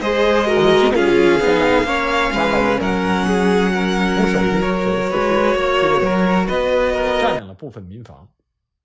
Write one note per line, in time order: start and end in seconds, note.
0.00 0.93 G#3
0.00 0.45 G#4
0.00 0.47 C5
0.00 0.92 D#5
0.45 0.92 F#4
0.45 0.93 A#4
0.94 1.39 C#4
0.94 1.40 F4
0.94 1.86 G#4
0.94 2.79 F5
1.39 1.83 B3
1.39 1.85 D#4
1.83 2.30 A#3
1.83 4.62 C#4
1.83 2.32 C#5
2.31 2.77 G#3
2.31 2.79 B4
2.79 5.11 F#3
2.79 3.25 A#4
2.79 4.61 F#5
3.26 3.72 G#4
3.72 5.10 A#4
4.61 7.39 F#4
4.61 6.45 C#5
5.10 5.54 G#3
5.10 5.56 B4
5.54 6.00 A#3
5.54 6.02 C#5
6.01 6.47 F#3
6.01 6.47 A#4
6.47 7.39 B3
6.47 6.92 B4
6.47 7.39 D#5
6.92 7.39 A#4